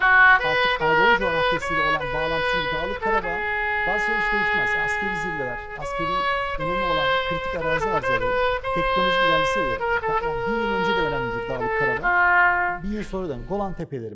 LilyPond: \new Staff \with { instrumentName = "oboe" } { \time 4/4 \tempo 4 = 150 fis'4 b'4 ais'4 b'4 | cis''4 b'2~ b'8 a'8 | gis'1~ | gis'2~ gis'8 cis''4.~ |
cis''8 c''2~ c''8 b'8 a'8 | c''8 b'4 c''2~ c''8~ | c''8 ais'8 a'8 ais'2~ ais'8~ | ais'4 a'4 f'2 | }